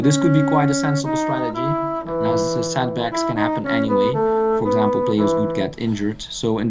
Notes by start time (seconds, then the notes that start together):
0.00 C#4
1.03 D#4
1.53 E4
2.05 E3
3.11 E4
3.35 D#4
3.63 C#4
3.87 B3
4.12 A3
4.62 B3
5.17 E3